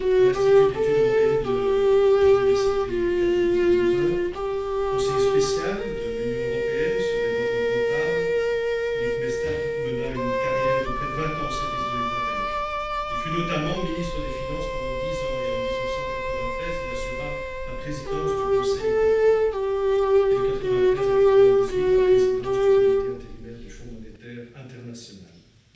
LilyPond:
\new Staff \with { instrumentName = "viola" } { \time 4/4 \tempo 4 = 83 fis'8 g'8 a'4 g'2 | f'2 g'2 | ais'1~ | ais'2 c''4 d''4~ |
d''2. c''4~ | c''1~ | c''4 g'4 a'4 g'4~ | g'8 fis'8 g'4 fis'4 g'4 | }